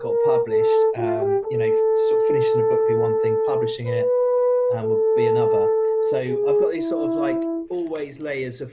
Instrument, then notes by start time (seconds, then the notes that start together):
horn
0.00 A#4
0.47 A4
0.97 F4
1.18 G4
1.43 A4
3.84 B4
4.80 A4
6.25 G#4
6.72 E4